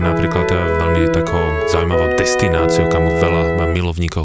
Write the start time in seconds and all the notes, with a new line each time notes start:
0.00 E3 E4 G#4 B4
0.31 F#3 A4
0.62 G#3 B4
0.96 E3
1.24 A3 A4 C#5
1.57 G#4
1.89 B3 F#4 D#5
2.51 E3 G#4
2.57 E5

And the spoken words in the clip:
napríklad veľmi takou zaujímavou zaujímavou destináciou, kam veľa milovníkov